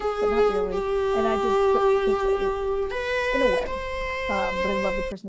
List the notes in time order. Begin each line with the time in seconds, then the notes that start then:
0.00 G#4
0.72 G4
2.90 B4
3.67 C5